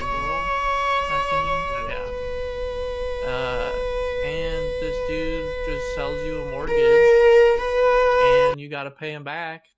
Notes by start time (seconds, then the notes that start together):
0.00 C#5
1.90 B4
6.67 A#4
7.58 B4